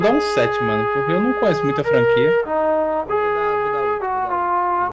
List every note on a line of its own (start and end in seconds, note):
0.00 1.83 G#4
1.83 2.44 A#4
2.45 3.06 D#4
3.09 4.00 G#4
4.00 4.29 F#4
4.29 4.91 F4